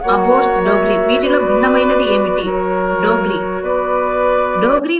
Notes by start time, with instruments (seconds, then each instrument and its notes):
0.00 bassoon A#3, clarinet F#4, oboe C#5, flute F#5
0.64 flute E5
1.22 bassoon B3, oboe B4, flute D5
2.42 bassoon F#3, oboe A#4, flute C#5
3.61 bassoon B3, oboe B4, flute D5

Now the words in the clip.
అబోర్స్ డోగ్రీ వీటిలో భిన్నమైనది ఏమిటి? డోగ్రీ. డోగ్రీ